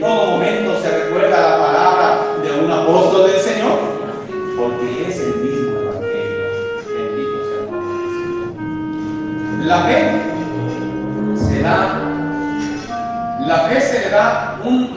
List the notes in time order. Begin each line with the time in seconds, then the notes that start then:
0.00 A#4
0.84 G#4
4.27 F#4
5.14 G#4
5.97 A#4
6.84 G#4
7.68 F4
8.53 D#4
11.96 D4
12.85 A#3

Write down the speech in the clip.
todo momento se recuerda la palabra de un apóstol del Señor, porque es el mismo La fe se da, la fe se le da un